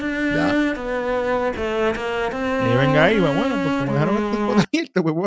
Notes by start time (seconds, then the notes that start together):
0.00 D4
0.75 B3
1.56 A3
1.95 A#3
2.31 C4
3.11 C#4
3.87 G#3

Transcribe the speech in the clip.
Ya. Y ahí venga ahí, va, bueno, pues como dejaron este spot abierto, pues vamos a